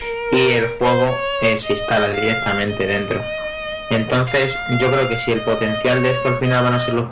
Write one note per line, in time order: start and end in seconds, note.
0.00 0.79 A#4
0.80 1.06 C5
1.06 1.60 C#5
1.62 2.13 D#5
2.13 2.66 F5
2.68 4.25 D#5
4.25 5.33 F5
5.34 5.88 D#5
5.88 6.42 C#5
6.43 6.96 D#5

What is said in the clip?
y el juego se instala directamente dentro. Entonces, yo creo que si el potencial de esto al final van a ser los